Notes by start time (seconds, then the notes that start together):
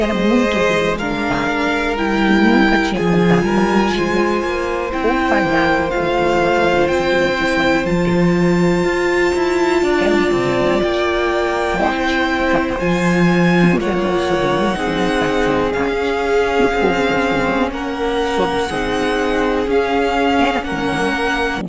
0.00 G#3 G#4 C5 D#5
0.98 D4 A#4 F5
1.97 G3 E4 G5
2.93 F3 F4 G#4 G#5
3.42 G3 A#4
3.93 G#3 C5
4.43 A#3
4.91 C4 E4 G5
5.42 A#3
5.90 A3 F4 F5
6.87 C4 G5
7.37 E4
7.85 F3 F4 A5
8.83 F4
9.35 E4
9.82 D4 D5
10.31 C4
10.82 A#3 G5
11.78 C4 E4 C5
12.79 F3 F4 G#5
13.77 A#3 C#5 F#5
14.71 C4 D#4 G#4
15.72 C#4 F5
16.73 C4
17.71 A#3 A#4 F#5
18.68 C4 D#4 G#4
19.67 C#4 F5
20.63 A#3 A#4 F#5